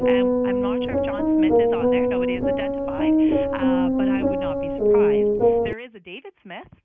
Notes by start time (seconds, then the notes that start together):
0.00 B3
0.92 C#4
1.18 D#4
1.49 A#3
1.79 B3
2.41 C#4
2.98 D#4
3.31 C#4
3.59 C4
4.21 C#4
4.78 G#3
5.40 A#3